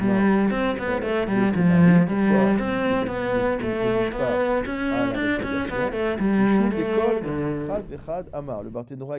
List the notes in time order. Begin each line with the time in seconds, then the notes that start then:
0.00 G3
0.50 C4
0.78 B3
1.02 A3
1.27 G3
1.55 F3
2.07 G3
2.58 C4
3.07 B3
3.62 A3
4.12 B3
4.65 C#4
5.15 D4
5.43 C#4
5.69 B3
5.92 A3
6.19 G3
6.71 A3
7.22 D3